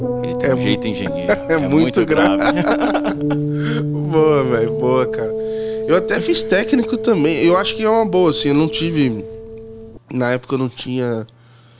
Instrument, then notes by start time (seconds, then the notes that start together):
tuba
0.00 B3
1.04 C#4
2.12 D4
3.13 D3
4.16 A3